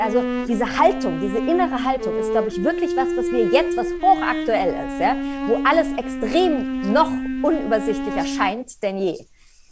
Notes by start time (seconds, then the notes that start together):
0.00 B3
0.49 C4
1.99 A3
2.50 F4
4.00 D#4
4.50 C#4
6.00 C4
7.50 C#4